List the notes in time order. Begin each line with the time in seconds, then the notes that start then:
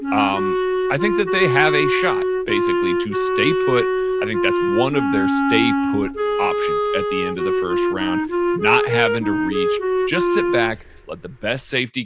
0.00 C#4
0.32 F#4
0.96 F4
1.24 F#4
2.44 F4
3.09 F#4
4.30 F4
4.88 C#4
6.14 G#4
7.36 F#4
7.66 F4
7.95 D#4
8.28 F4
8.58 G#4
8.88 A#4
9.20 D#4
9.50 G#4
9.78 F#4
10.10 F4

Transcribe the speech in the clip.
um, I think that they have a shot basically to stay put. I think that's one of their stay put options at the end of the first round, not having to reach. Just sit back, let the best safety